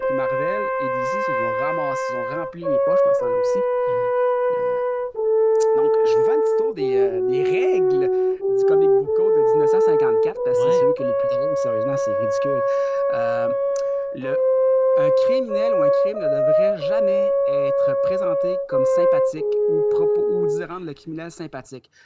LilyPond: \new Staff \with { instrumentName = "horn" } { \time 4/4 \tempo 4 = 93 c''1 | cis''4 b'2. | a'2~ a'8 g'8 fis'4~ | fis'4 g'4 a'2 |
b'4 cis''2.~ | cis''2 c''2 | cis''4 dis''4 cis''2~ | cis''4 c''4 gis'2 | }